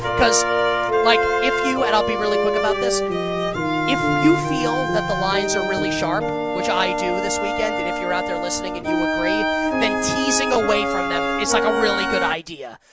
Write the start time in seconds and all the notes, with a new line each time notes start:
0.00 A#3 F4 A#4 D5
0.87 A3 C5 F5
1.75 A#3 A#4 D5
2.22 G#3
2.65 G3 G4
3.08 F3 D#5
3.53 D#3 F4 F5
3.99 D3
4.41 D#3 G5
4.87 F3
5.30 G3 D#4
5.76 D#3
6.16 A#3 D4 F5
8.83 D#4 G5
9.70 C4 G#4 G#5
10.57 C#4 F5
11.46 A#3 A#4 F#5